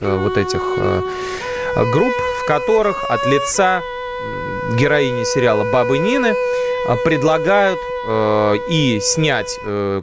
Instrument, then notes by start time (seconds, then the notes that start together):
violin
0.03 F#4
1.39 B4
2.83 C#5
3.54 B4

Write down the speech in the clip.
э, вот этих групп, в которых от лица героини сериала «Бабы Нины» предлагают и снять э,